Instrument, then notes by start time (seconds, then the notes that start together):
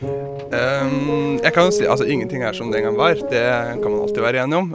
tuba
0.01 C#3
0.51 C#4
0.77 C4
1.07 A#3
1.61 G#3
2.12 F#3
2.65 G#3
3.20 C#4
3.74 G#3